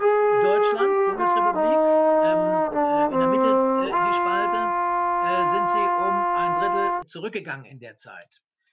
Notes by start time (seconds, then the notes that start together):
0.00 G#4
0.77 G4
1.17 F4
1.54 D#4
2.71 D4
3.10 C4
3.91 F4